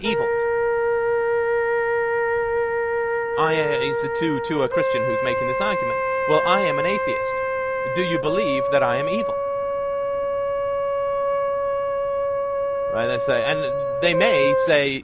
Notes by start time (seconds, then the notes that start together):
0.03 A#4
4.71 C5
8.25 C#5
14.11 C5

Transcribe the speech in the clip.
evils. I uh, to to a Christian who's making this argument. Well, I am an atheist. Do you believe that I am evil? Right? They say, and they may say,